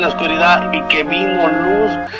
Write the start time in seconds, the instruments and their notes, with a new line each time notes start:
0.00 bassoon F#3, clarinet A#3, oboe D#4, flute D#5
1.02 bassoon F3, clarinet D4, oboe G#4, flute F5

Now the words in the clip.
la oscuridad y que vino luz,